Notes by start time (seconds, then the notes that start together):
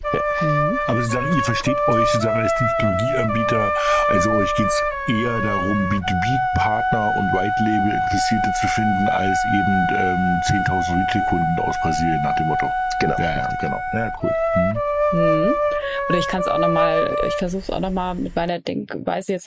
0.03 D5
1.08 C#5
1.65 D5
2.19 E5
3.28 D5
4.90 C#5
6.00 F#5
14.19 E5
14.74 D5
15.81 C#5
16.36 D5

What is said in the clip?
Ja. Mhm. Aber Sie sagen, ihr versteht euch sozusagen als Technologieanbieter, also euch geht's eher darum, B2B-Partner und White-Label-Interessierte zu finden, als eben ähm, 10.000 Retail-Kunden aus Brasilien nach dem Motto. Genau. Ja, ja, genau. Ja, cool. Hm. Hm. Oder ich kann es auch nochmal, ich versuche es auch nochmal mit meiner Denkweise jetzt